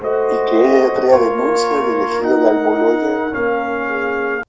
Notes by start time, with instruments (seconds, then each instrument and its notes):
0.00 tuba A3, trombone F#4, horn C5, trumpet D#5
1.10 tuba A#3, trombone F4, horn A#4, trumpet C#5
2.21 tuba D#4, trombone D#4, trumpet F#5
3.30 tuba A#3, trombone C#4, trumpet F5
3.87 horn G#4